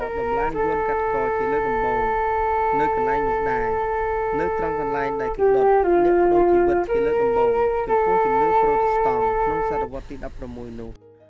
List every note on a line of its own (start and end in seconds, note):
0.00 0.51 A#4
0.53 5.36 A4
5.37 5.83 G4
5.83 6.85 F4
6.87 7.87 A#4
7.87 9.91 A4